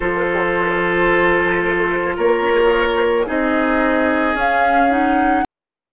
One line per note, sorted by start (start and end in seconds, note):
0.00 2.17 F3
0.00 3.26 F4
0.00 2.16 A4
0.00 2.17 C5
2.16 3.26 A#3
2.16 3.25 A#4
2.16 3.26 C#5
3.26 4.34 C4
3.26 4.34 D#4
3.26 5.45 G#4
3.26 4.37 D#5
4.34 4.89 C#4
4.34 5.43 C#4
4.34 4.92 F5
4.90 5.44 D#4
4.90 5.45 F#5